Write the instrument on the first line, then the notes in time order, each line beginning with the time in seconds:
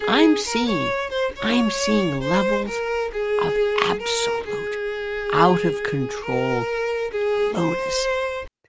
violin
0.00 G#4
0.45 A#4
0.66 C#5
1.10 C5
1.36 C#5
2.20 C5
2.66 A#4
3.12 G#4
3.99 A#4
4.45 G#4
6.22 A#4
7.12 G#4
7.56 C5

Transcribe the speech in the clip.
I'm seeing, I'm seeing levels of absolute, out of control lunacy.